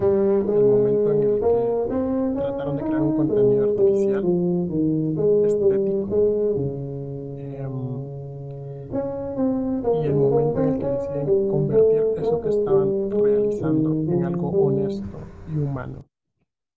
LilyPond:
\new Staff \with { instrumentName = "tuba" } { \time 4/4 \tempo 4 = 128 g4 gis2 ais4 | c'4 cis'4 dis'4 gis4 | g4 f4 dis4 gis4 | g4 gis4 cis2~ |
cis2. cis'4 | c'4 ais8 gis8 ais8 c'8 cis'4 | g4 a4 ais8 gis8 g4 | gis4 dis4 f4 g4 | }